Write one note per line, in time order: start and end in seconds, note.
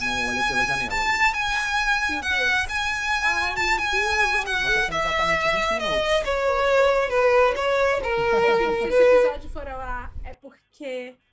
0.00 0.89 G#5
0.90 1.33 A5
1.33 2.22 G#5
2.22 2.66 F#5
2.69 3.56 G#5
3.56 3.78 A5
3.78 4.44 G#5
4.46 4.90 F#5
4.91 5.79 E5
5.79 6.23 D#5
6.25 7.09 C#5
7.09 7.54 B4
7.56 8.00 C#5
8.03 8.89 A#4
8.89 9.34 B4